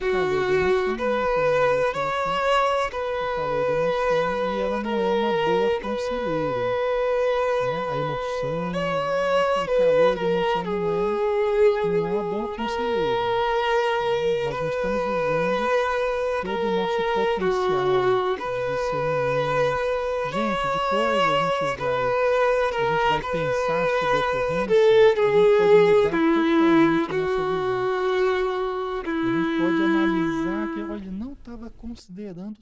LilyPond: \new Staff \with { instrumentName = "violin" } { \time 4/4 \tempo 4 = 62 fis'4 b'4 cis''4 b'4~ | b'4 ais'4 b'2~ | b'4 cis''4 b'8 ais'8 gis'4~ | gis'4 ais'2 b'4~ |
b'4 ais'4 fis'4 b'4~ | b'4 cis''4. b'4 ais'8 | b'4. a'8 gis'4 e'4 | fis'2 e'2 | }